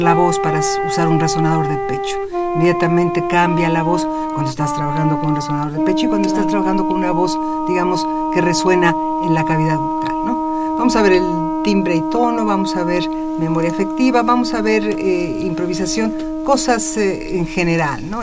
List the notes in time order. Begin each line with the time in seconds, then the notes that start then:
0.01 G4
2.27 F4
3.40 D#4
4.54 D4
5.69 D#4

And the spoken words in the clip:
la voz para usar un resonador de pecho. Inmediatamente cambia la voz cuando estás trabajando con un resonador de pecho y cuando estás trabajando con una voz, digamos, que resuena en la cavidad bucal, ¿no? Vamos a ver el timbre y tono, vamos a ver memoria efectiva, vamos a ver eh, improvisación, cosas eh, en general, ¿no?